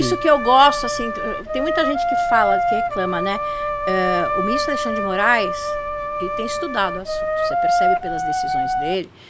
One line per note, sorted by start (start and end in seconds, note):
0.00 1.43 D5
1.45 1.93 D#5
1.93 2.89 F5
2.89 7.00 D5
7.04 7.50 D#5
7.50 7.98 F5
7.99 8.95 F#5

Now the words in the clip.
isso que eu gosto, assim, tem muita gente que fala, que reclama, né? Uh, o ministro Alexandre de Moraes, ele tem estudado o assunto. Você percebe pelas decisões dele,